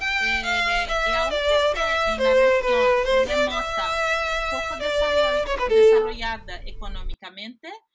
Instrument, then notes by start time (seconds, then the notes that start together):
violin
0.00 G5
0.43 F5
0.88 E5
1.30 D5
1.75 E5
2.18 C5
2.61 B4
3.04 C5
3.28 D5
3.50 E5
4.80 D5
5.46 C#5
5.58 B4
5.69 A4